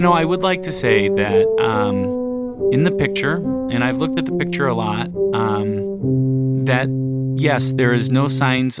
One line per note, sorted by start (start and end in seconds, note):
0.00 0.84 F#3
0.85 1.27 G3
1.29 1.71 A3
1.71 2.57 B3
2.58 3.43 G3
3.43 4.28 C4
4.28 5.14 F3
5.14 6.00 G3
6.02 8.58 C3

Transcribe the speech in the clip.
know, I would like to say that um, in the picture, and I've looked at the picture a lot, um, that yes, there is no signs